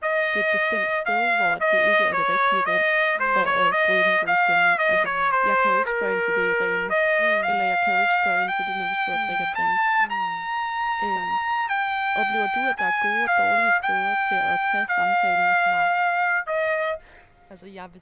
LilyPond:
\new Staff \with { instrumentName = "trumpet" } { \time 4/4 \tempo 4 = 113 dis''2 f''4 dis''4 | cis''4 dis''4 c''8 cis''8 dis''4 | f''4 dis''8 cis''8 c''4 ais'4~ | ais'4 dis''4 f''2 |
g''2 a''4 ais''4~ | ais''2 g''2 | gis''4 f''4 g''2 | f''2. dis''4 | }